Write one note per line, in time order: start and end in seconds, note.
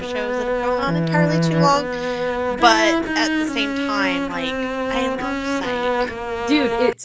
0.00 0.86 B3
0.86 1.72 E3
1.72 2.58 B3
2.58 3.02 E4
3.06 3.47 D#4
3.47 4.31 C#4
4.31 5.18 C4
5.21 5.64 C#4
5.64 6.07 B3
6.08 6.93 A#3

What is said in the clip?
shows that have gone on entirely too long. But at the same time, like I love Psych. Dude, it's